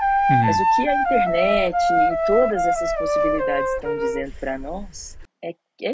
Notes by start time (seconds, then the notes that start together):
0.00 G5
0.42 A5
0.85 G5
1.05 F5
1.25 E5
1.72 F5
2.10 E5
2.54 F5
2.75 E5
2.96 D5
3.38 C5
3.83 A#4